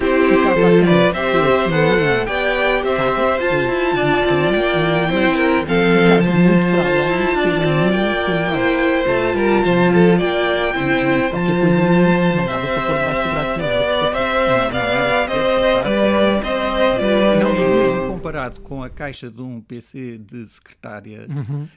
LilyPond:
<<
  \new Staff \with { instrumentName = "violin" } { \time 4/4 \tempo 4 = 106 c''4. d''8 e''4 fis''4 | g''4 e''4 a''2 | g''2 f''4 a''4~ | a''2 g''2 |
a''2 g''2 | a''2 e''2 | d''4 e''4 f''4 dis''4 | d''4 dis''4 d''8. c''4~ c''16 | }
  \new Staff \with { instrumentName = "violin" } { \time 4/4 g'4 a'8 b'8 c''2 | d''4 c''2 d''4~ | d''4 c''8 ais'8 a'4 c''4~ | c''4 d''2 c''4~ |
c''8 ais'8 c''8 a'8 d''4 c''4~ | c''1 | d''4 c''4 d''4 c''4 | b'4 c''4 b'4 g'4 | }
  \new Staff \with { instrumentName = "viola" } { \time 4/4 e'4 f'4 g'4 a'4 | g'2 f'2~ | f'4 e'4 c'4 f'4~ | f'2. e'4 |
f'2. e'4 | f'2 g'2~ | g'1~ | g'2 f'8 dis'4. | }
  \new Staff \with { instrumentName = "cello" } { \time 4/4 c'4 f4 c'4 b8 a8 | b4 c'4 f'8 e'8 d'8 c'8 | ais4 c'4 f2 | f'8 e'8 d'8 c'8 ais2 |
a8 g8 f4 ais4 c'4 | f2 c'2 | b4 c'4 b4 c'4 | g4 c'4 g4 c4 | }
>>